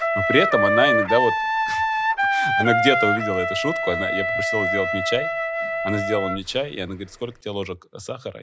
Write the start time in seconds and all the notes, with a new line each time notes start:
0.00 E5
0.50 D5
1.08 A5
2.17 G5
2.64 F5
3.19 E5